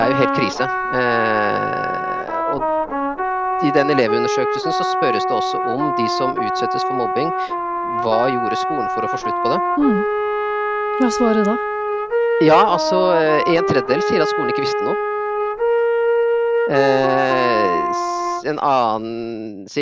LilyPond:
\new Staff \with { instrumentName = "trombone" } { \time 4/4 \tempo 4 = 104 cis'4 fis'2. | e'8 dis'8 cis'8 fis'4. gis'4 | fis'2 f'4 fis'4~ | fis'4 f'4 fis'2 |
f'4 gis'2.~ | gis'4 ais'4 dis'4 f'8 g'8 | gis'2. ais'4~ | ais'4 gis'8 fis'8 f'2 | }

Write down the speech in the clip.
er jo, helt krise. Eh, og i den elevundersøkelsen så spørres det også om de som utsettes for mobbing, hva gjorde skolen for å få slutt på det? Mm. Hva er svaret da? Ja, altså en tredjedel sier at skolen ikke visste noe. Eh, en annen